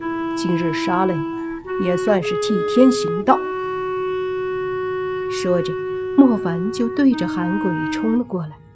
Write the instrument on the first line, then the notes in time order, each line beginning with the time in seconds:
clarinet
0.00 E4
1.64 F#4
2.18 G#4
3.25 F#4
7.08 D#4